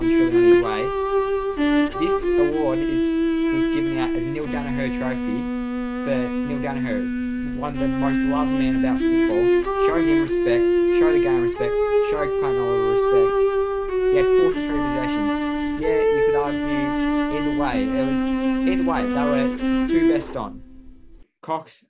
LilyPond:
\new Staff \with { instrumentName = "viola" } { \time 4/4 \tempo 4 = 95 e'8 f'8 g'4. d'8 g'8 f'8 | e'2. b4~ | b1~ | b16 c'2 e'8 f'8 g'8 e'16~ |
e'16 f'2 gis'4 g'8.~ | g'2 fis'4 d'4~ | d'4 a'4 d'2 | c'2 b4 c'8 e'8 | }